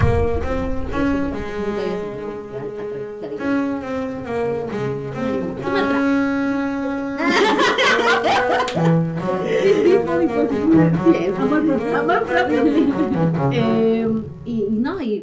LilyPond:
\new Staff \with { instrumentName = "double bass" } { \time 4/4 \tempo 4 = 137 ais4 c'4 cis'4 gis4~ | gis2.~ gis8. cis'16~ | cis'8. c'4 ais4 gis4 c'16~ | c'8. cis'2.~ cis'16~ |
cis'4 gis4 ais4 b4 | e4 fis4 gis8 ais8 b8 ais8 | gis8 e8 fis4 gis4 ais4 | b8 ais8 gis8 fis8 e8 cis8 fis4 | }